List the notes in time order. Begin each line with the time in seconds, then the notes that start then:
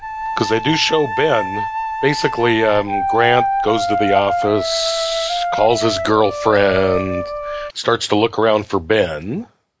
0.00 A5
2.86 G5
3.66 F5
4.46 E5
5.27 F5
5.68 E5
6.09 D5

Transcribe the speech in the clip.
because they do show Ben. Basically, um, Grant goes to the office, calls his girlfriend, starts to look around for Ben